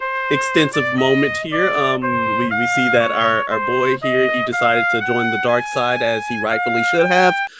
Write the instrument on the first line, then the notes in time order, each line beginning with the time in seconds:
trumpet
0.00 C5
0.72 D5
0.97 D#5
1.51 D5
2.02 C5
2.50 F5
2.99 C#5
3.50 C5
4.01 D#5
4.51 F5
5.00 F#5
5.47 G#5
6.49 F5
6.98 G5